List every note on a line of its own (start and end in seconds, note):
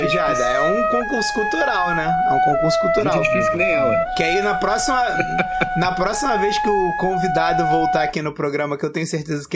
0.00 1.00 D#5
1.00 2.02 G#5
2.03 2.52 F#5
2.52 3.03 E5
3.05 3.55 D#5
3.58 4.04 E5
4.04 6.08 F#5
6.11 7.09 G#5
7.09 8.10 F#5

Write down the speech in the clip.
beijada. difícil. É um concurso cultural, né? É um concurso Gente cultural. é difícil que nem ela. Que aí na próxima, na próxima vez que o convidado voltar aqui no programa, que eu tenho certeza que